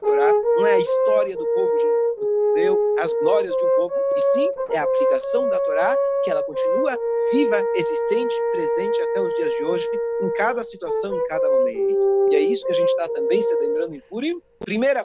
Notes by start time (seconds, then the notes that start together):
0.02 G#4
0.43 A#4
0.85 C5
1.34 A#4
2.17 G#4
3.04 A#4
3.48 C5
3.88 C#5
4.56 C5
4.69 A#4
4.80 C5
5.20 C#5
6.52 C5
6.91 A#4
10.86 A4
11.08 B4
11.31 C5
11.74 G4
12.61 C5
13.06 A#4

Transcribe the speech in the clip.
Torá, não é a história do povo judeu, as glórias de um povo, e sim é a aplicação da Torá, que ela continua viva, existente, presente até os dias de hoje, em cada situação, em cada momento. E é isso que a gente está também celebrando em Purim. Primeira